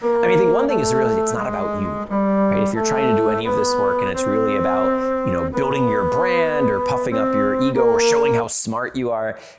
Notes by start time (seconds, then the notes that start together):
0.01 A#3
0.68 A3
1.36 G#3
2.09 G3
2.74 A3
3.44 B3
4.13 C4
5.52 B3
7.10 C4
7.74 A#3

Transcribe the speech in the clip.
I mean, I think one thing is to realize it's not about you right? If you're trying to do any of this work and it's really about, you know, building your brand or puffing up your ego or showing how smart you are,